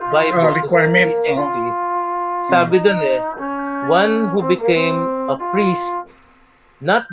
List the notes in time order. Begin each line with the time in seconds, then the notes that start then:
0.00 F4
0.68 A#3
1.36 F4
2.69 D#4
3.38 C#4
4.40 C4
4.56 A#3
4.73 C4
5.38 F4